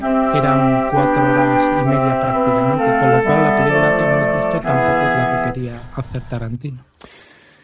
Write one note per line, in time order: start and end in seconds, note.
0.00 0.92 C4
0.00 0.93 C4
0.00 2.77 G4
0.00 0.91 E5
0.91 1.85 B3
0.91 1.85 D4
0.91 1.83 G5
1.84 3.23 C4
1.84 2.32 C4
1.84 2.76 E5
2.32 2.77 B3
2.77 3.23 A3
2.77 4.61 A4
2.77 3.23 F5
3.23 3.67 G3
3.23 3.70 B3
3.23 3.68 E5
3.67 4.59 F3
3.67 4.63 A3
3.67 4.61 D5
4.63 5.55 E3
4.63 5.55 B3
4.63 5.55 G#4
4.63 5.55 E5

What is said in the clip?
eran cuatro horas y media prácticamente, con lo cual la película que hemos visto tampoco es la que quería hacer Tarantino.